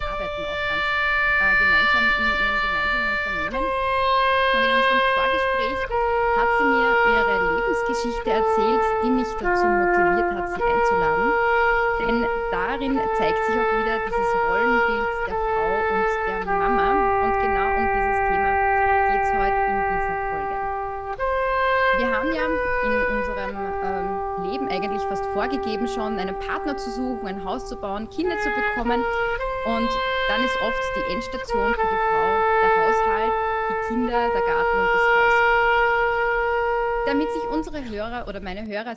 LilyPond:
\new Staff \with { instrumentName = "oboe" } { \time 4/4 \tempo 4 = 51 d''2. c''4~ | c''4 ais'2 a'4 | f'4 ais'2 a'4 | ais'4 a'4 g'2~ |
g'2 c''4 b'4 | g'1 | gis'8 ais'8 c''4.~ c''16 ais'16 a'4~ | a'4 ais'2. | }